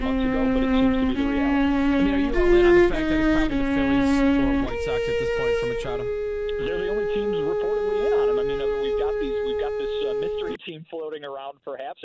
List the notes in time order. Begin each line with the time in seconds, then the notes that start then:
0.00 C4
1.15 C#4
2.33 F4
2.92 D#4
3.49 C#4
4.68 A#4
5.83 G#4